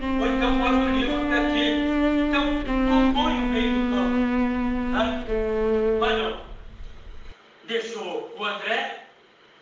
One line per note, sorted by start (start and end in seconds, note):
0.00 1.05 C4
1.06 2.64 D4
2.66 3.15 C4
3.15 5.25 B3
5.27 6.32 A3